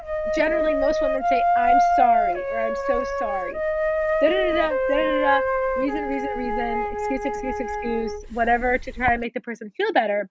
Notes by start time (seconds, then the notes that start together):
0.00 D#5
1.17 F5
2.34 C#5
3.52 D#5
4.70 C5
5.87 G#4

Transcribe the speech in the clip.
generally most women say, I'm sorry or I'm so sorry. Da da da da da da. Reason, reason, reason, excuse, excuse, excuse, whatever to try and make the person feel better.